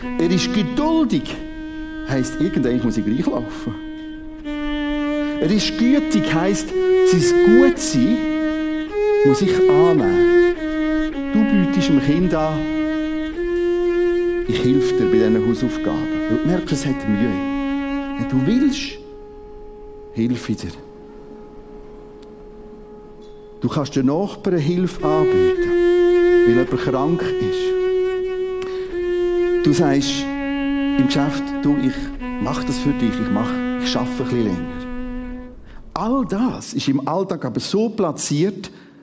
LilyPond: \new Staff \with { instrumentName = "viola" } { \time 4/4 \tempo 4 = 54 b4 dis'2. | d'4 dis'4 fis'8 f'8 dis'4 | gis'8 fis'8 f'8 dis'8 cis'4 dis'4 | f'4 fis'4 dis'4 cis'4~ |
cis'4 gis'2.~ | gis'2~ gis'8 fis'8 f'4 | fis'2 f'4 cis'4~ | cis'4 b2. | }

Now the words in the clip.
Er ist geduldig. Heißt, irgendwann muss ich gleich laufen. Er ist gütig, heißt, sein Gutsein muss ich annehmen. Du bietest dem Kind an, ich helfe dir bei diesen Hausaufgaben. Weil du merkst, es hat Mühe. Wenn du willst, hilf dir. Du kannst den Nachbarn Hilfe anbieten weil jemand krank ist. Du sagst im Geschäft, du, ich mache das für dich, ich mach, ich schaffe ein bisschen länger. All das ist im Alltag aber so platziert,